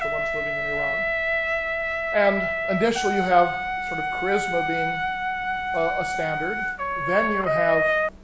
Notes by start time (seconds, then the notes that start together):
0.00 E5
2.94 F#5
6.78 C#5
7.45 D#5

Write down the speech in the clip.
the ones living in Iran. And initially, you have sort of charisma being a, a standard. Then you have